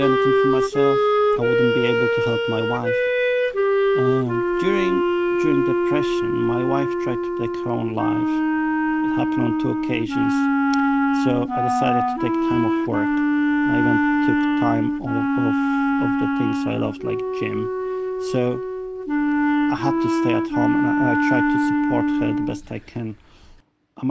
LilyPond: \new Staff \with { instrumentName = "clarinet" } { \time 4/4 \tempo 4 = 85 g'4 gis'4 ais'2 | b'4 g'4 f'2~ | f'2.~ f'16 dis'8.~ | dis'2~ dis'16 cis'4.~ cis'16~ |
cis'16 b4 e'4 d'4.~ d'16~ | d'4~ d'16 cis'2~ cis'8. | fis'2. d'4 | e'4 d'2. | }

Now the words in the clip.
anything for myself, I wouldn't be able to help my wife. Um, during during depression, my wife tried to take her own life. It happened on two occasions. So I decided to take time off work. And I even took time off, of of the things I loved, like gym. So I had to stay at home and I, I tried to support her the best I can. I'm